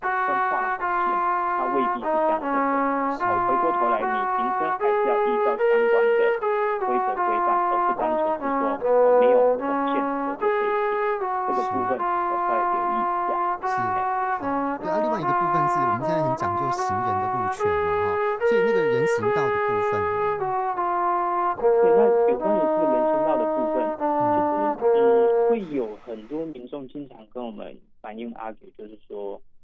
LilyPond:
\new Staff \with { instrumentName = "trombone" } { \time 4/4 \tempo 4 = 75 fis'4 f'4. dis'8 cis'4 | f'4 fis'4 gis'4 ais'4 | gis'8 fis'8 f'4 dis'8 cis'8 b4 | cis'4 gis'4 fis'4 f'4~ |
f'4 fis'4 cis'8 dis'8 f'4 | dis'8 f'8 fis'4 gis'4 ais'4 | gis'4. fis'8 f'4 ais4 | dis'2 d'4 ais4 | }